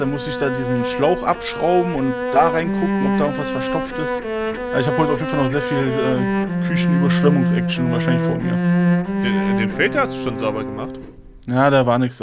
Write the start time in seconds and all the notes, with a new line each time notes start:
0.00 B3
1.33 A#3
1.98 B3
2.63 G3
3.24 C4
3.90 B3
4.22 A3
4.56 B3
5.19 C4
5.53 B3
5.84 A3
6.16 G3
6.47 F3
7.74 E3
8.42 F3
9.04 G3
9.72 C3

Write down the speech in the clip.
Dann muss ich da diesen Schlauch abschrauben und da reingucken, ob da irgendwas verstopft ist. Also ich habe heute auf jeden Fall noch sehr viel äh, Küchenüberschwemmungs-Action wahrscheinlich vor mir. Den, den Filter hast du schon sauber gemacht. Ja, da war nichts.